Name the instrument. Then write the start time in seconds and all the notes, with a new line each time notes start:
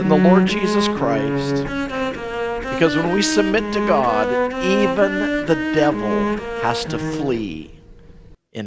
cello
0.00 F#3
0.49 G#3
0.96 C#3
1.67 C#4
1.89 C4
2.15 A#3
2.63 C4
2.83 D4
3.07 D#4
3.57 G#3
4.05 B3
4.51 C4
4.99 D4
5.47 D#4
5.92 G#3
6.38 A#3
6.86 D#3